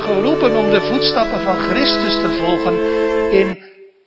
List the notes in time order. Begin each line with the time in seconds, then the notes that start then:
0.00 D3 F#4 A4 D5
1.19 G#3 E4 B4 E5
2.34 A3 A4 C5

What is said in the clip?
geroepen om de voetstappen van Christus te volgen in